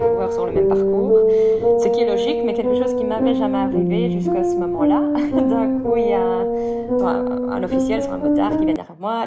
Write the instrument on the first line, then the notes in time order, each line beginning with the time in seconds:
tuba
0.00 A#3
0.54 G3
1.06 A3
1.61 A#3
2.63 B3
3.19 C4
3.72 F3
4.25 F4
4.77 D4
5.31 C4
5.84 A#3
6.88 B3
7.70 C4
7.94 C#4
8.20 D4
8.50 D#4